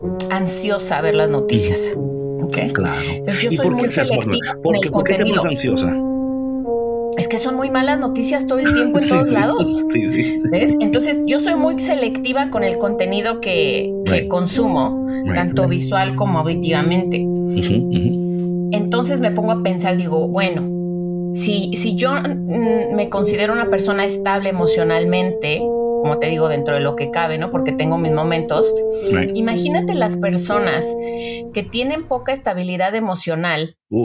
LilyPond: \new Staff \with { instrumentName = "tuba" } { \time 4/4 \tempo 4 = 61 fis4 gis4 cis2~ | cis4 cis'8. c'4 ais4 c'16~ | c'8. d'4 dis'4 d'4 c'16~ | c'8. ais4 g4 c'4 c16~ |
c8. f2.~ f16~ | f2. ais8 gis8 | g4 a4 ais2 | c'8 ais8 a8 g8 f4 ais4 | }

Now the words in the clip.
ansiosa ver las noticias. ¿ok? Claro. ¿Y por qué, ¿Por qué te pones ansiosa? Es que son muy malas noticias todo el tiempo en todos lados. Sí, ¿Ves? Entonces, yo soy muy selectiva con el contenido que, consumo, tanto visual como auditivamente. Entonces me pongo a pensar, digo, bueno, si, si yo mm, me considero una persona estable emocionalmente, como te digo, dentro de lo que cabe, ¿no? Porque tengo mis momentos. Imagínate las personas que tienen poca estabilidad emocional,